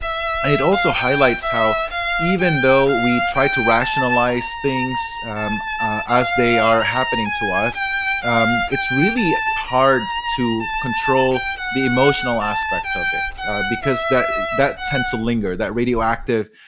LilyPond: \new Staff \with { instrumentName = "violin" } { \time 4/4 \tempo 4 = 126 e''4. f''8 g''4 e''4 | f''4 g''4 f''4 g''4 | a''4 ais''2~ ais''16 a''8.~ | a''8. f''4. ais''4 gis''8.~ |
gis''16 g''4 f''4 g''4 a''8.~ | a''16 ais''2 a''4. g''16~ | g''16 fis''4.~ fis''16 a''4 g''4 | fis''4 e''2 fis''4 | }